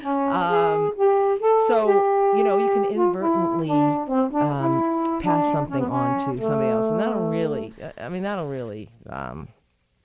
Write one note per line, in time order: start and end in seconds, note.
0.00 0.45 C#4
0.48 0.93 G#4
0.95 1.38 G4
1.38 1.82 A4
1.82 2.93 G4
2.93 3.15 F4
3.18 3.63 E4
3.65 4.07 D4
4.07 4.30 C4
4.30 4.53 D4
4.57 5.21 E4
5.21 5.66 D4
5.68 5.79 C#4
5.79 5.89 B3
5.89 6.34 C#4
6.34 7.69 A3